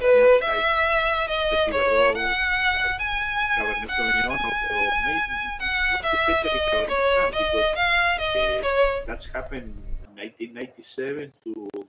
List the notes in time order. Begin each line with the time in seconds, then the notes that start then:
0.00 B4
0.41 E5
1.27 D#5
1.71 C#5
2.14 F#5
2.98 G#5
3.88 F#5
4.29 G#5
5.59 F#5
6.03 E5
6.43 D#5
6.88 C#5
7.32 D#5
7.75 F5
8.18 D#5
8.62 C#5